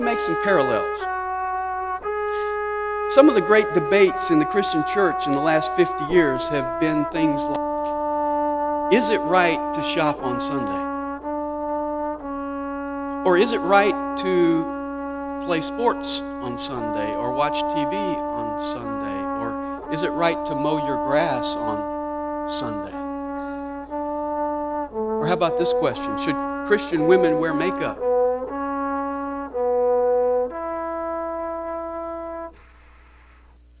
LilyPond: \new Staff \with { instrumentName = "trombone" } { \time 4/4 \tempo 4 = 59 gis'4 fis'4 gis'2 | fis'2 e'4 d'4~ | d'2 cis'4 d'4 | cis'1~ |
cis'8 d'2 cis'4 d'8~ | d'2~ d'8 cis'4 d'8~ | d'8 a8 b8 cis'4 b8 cis'8 b8 | cis'4 b4 e'2 | }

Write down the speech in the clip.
make some parallels. Some of the great debates in the Christian church in the last 50 years have been things like is it right to shop on Sunday? Or is it right to play sports on Sunday or watch TV on Sunday? Or is it right to mow your grass on Sunday? Or how about this question Should Christian women wear makeup?